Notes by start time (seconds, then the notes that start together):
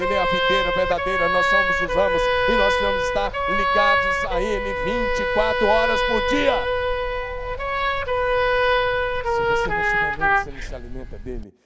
0.00 C5
0.97 C#5
1.88 B4
3.33 C#5
4.30 B4
7.58 C#5
8.06 B4
9.24 A#4
9.68 G#4
10.20 G4